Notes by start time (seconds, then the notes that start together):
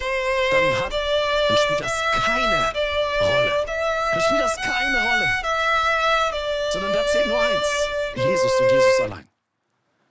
0.00 C5
0.90 D5
1.82 E5
2.74 D5
3.67 E5
4.57 F#5
5.43 E5
6.32 D5
8.16 C5